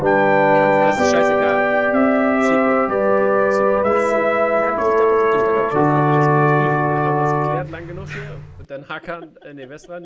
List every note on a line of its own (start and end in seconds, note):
0.00 0.95 G3
0.00 0.97 D4
0.00 0.95 B4
0.00 1.93 G5
0.97 1.92 B3
0.97 3.84 G4
0.97 2.41 D5
1.92 2.87 C4
1.92 2.89 E5
2.42 2.89 C5
2.87 3.82 G3
2.87 4.77 B4
2.87 3.83 D5
3.82 4.77 G#3
3.82 5.74 E4
3.82 4.77 E5
4.77 5.72 A3
4.77 7.62 A4
4.77 5.70 C#5
5.70 7.62 D3
5.70 7.65 F#4
5.70 7.61 D5